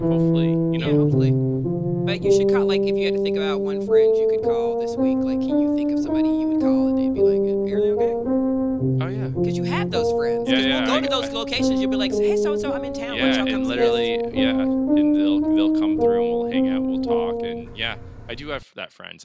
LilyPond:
\new Staff \with { instrumentName = "tuba" } { \time 4/4 \tempo 4 = 109 e4. d8 c4 f4 | g2. a4 | ais4 c'4 d'4 dis'4 | c'4 g4 gis8 ais8 c'4 |
c4 f4 ais4 c'4 | cis'4 c'4 gis4 cis'4 | c'4 ais4 c'4 d'4 | dis'4 ais4 c'4 ais4 | }